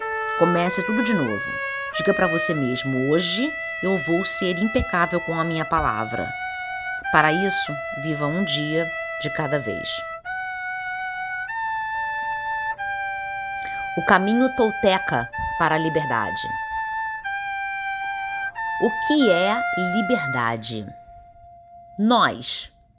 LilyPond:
\new Staff \with { instrumentName = "trumpet" } { \time 4/4 \tempo 4 = 94 a'4 b'4 cis''4 dis''4 | e''1~ | e''4 fis''2 g''4 | e''1 |
fis''2 a''2 | g''1 | a''2. g''4~ | g''4 a''4 f''2 | }